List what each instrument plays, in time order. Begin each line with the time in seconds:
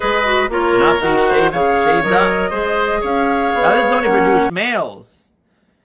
0.00 bassoon G#3, clarinet G#4, oboe B4, flute D#5
0.24 clarinet F#4
0.49 bassoon A#3, clarinet F4, oboe A#4, flute C#5
0.99 bassoon D#3, clarinet F#4, flute F#5
1.28 oboe C5
1.51 bassoon C#3, clarinet G#4, oboe C#5, flute F5
2.02 bassoon F#3, clarinet A#4, flute D#5
2.49 bassoon G#3, clarinet G#4, oboe C5
3.00 bassoon C#4, oboe C#5, flute F5
3.54 bassoon B3
4.02 bassoon A#3, clarinet C#4, flute F#5